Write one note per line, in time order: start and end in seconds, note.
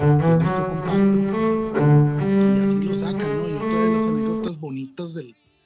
0.00 0.20 D3
0.20 0.42 E3
0.43 0.87 F#3
0.89 1.32 G3
1.32 1.76 A3
1.78 2.19 D3
2.19 3.18 G3
3.18 3.60 G#3
3.60 4.48 A3